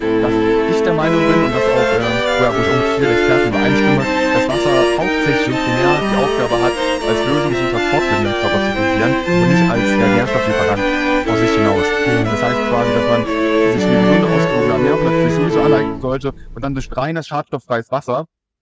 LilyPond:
<<
  \new Staff \with { instrumentName = "violin" } { \time 4/4 \tempo 4 = 120 a'2 e''4. f''8 | g''8 f''8 e''4 f''4 g''4 | a''4 ais''4 g''4 a''4 | ais''2.~ ais''8 a''8~ |
a''8 g''2 a''4 g''8 | f''8 e''8 fis''8 g''4 e''4 fis''8~ | fis''8 e''4 d''4 cis''4 d''8~ | d''8 cis''4 b'4. a'4 | }
  \new Staff \with { instrumentName = "violin" } { \time 4/4 e'2 b'4 c''4 | d''4 a'2 ais'4 | c''4 d''4 ais'4 dis''4~ | dis''4 d''8 c''8 d''4 e''8 f''8 |
e''8 d''4 c''2 b'8~ | b'8 c''4 b'4 a'4.~ | a'8 b'2 a'4.~ | a'2~ a'8 gis'8 e'4 | }
  \new Staff \with { instrumentName = "viola" } { \time 4/4 c'2 e'4 a'4 | g'2 f'4 d'4 | dis'4 f'4 dis'4. f'8 | g'4 f'8 dis'8 f'2~ |
f'4. e'4 f'8 e'8 d'8~ | d'8 a'4 d'4 e'4 d'8 | cis'8 b2 e'4 d'8~ | d'8 e'8 fis'4 e'8. d'16 cis'4 | }
  \new Staff \with { instrumentName = "cello" } { \time 4/4 a,4 a4 gis4 a4 | b4 cis'4 d'4 g4 | c'4 ais4 dis'8 d'8 c'4 | g8 a8 ais4 a8 ais8 c'8 d'8 |
c'8 ais8 g8 c'4 f4 g8~ | g8 a4 b4 cis'4 d'8~ | d'8 gis2 a4 fis8~ | fis8 e8 d4 e4 a,4 | }
>>